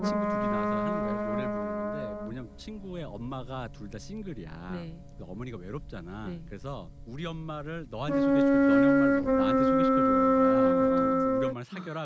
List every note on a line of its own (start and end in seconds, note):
0.00 2.30 G#3
2.30 8.07 C#3
8.07 9.22 C#4
9.24 11.53 C4